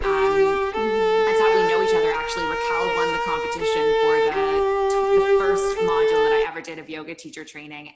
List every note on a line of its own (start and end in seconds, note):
0.02 0.73 G4
0.73 2.14 A4
2.14 3.58 A#4
3.59 4.32 A4
4.33 5.76 G4
5.76 6.47 A4